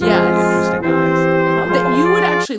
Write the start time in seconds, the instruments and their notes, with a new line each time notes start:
0.00 tuba F3, trombone G#3, horn C4, trumpet F4
0.80 tuba E3, trombone C4, horn G4, trumpet C5
1.64 tuba F3, trombone F4, horn G#4
2.04 trumpet D5